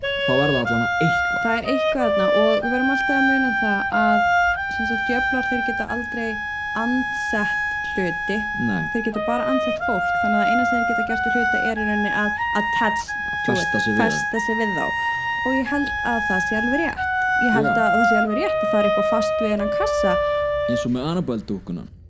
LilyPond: \new Staff \with { instrumentName = "clarinet" } { \time 4/4 \tempo 4 = 92 cis''4 f''4. dis''8 d''4 | g''2 f''4 g''4~ | g''4 gis''2.~ | gis''2 dis''4 f''4~ |
f''4 fis''4 gis''4 ais''4 | gis''2 ais''2 | gis''2 fis''4 f''4 | dis''2 d''2 | }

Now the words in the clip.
þá er það allan að eitthvað. Það er eitthvað þarna og við verðum alltaf að muna það að sem sagt djöflar þeir geta aldrei ansett hluti. Nei. þeir geta bara ansett fólk þannig að eina sem þeir geta gert við hluti er í rauninni að attach to festa it, sig festa sig við þá. Og ég held að það sé alveg rétt. Ég held Já. að það sé alveg rétt að það er eitthvað fast við hennan kassa eins og með Annabelle dúkuna